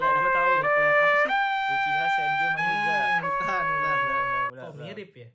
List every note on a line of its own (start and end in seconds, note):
0.00 0.62 C5
0.62 1.27 D5
1.28 2.56 G5
2.56 3.21 G#5
3.21 4.50 C#5